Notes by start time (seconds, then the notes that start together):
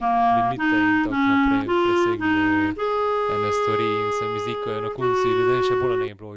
0.01 A#3
0.56 D#4
1.08 C#4
1.65 F4
2.17 D#4
2.75 G#4
4.98 F#4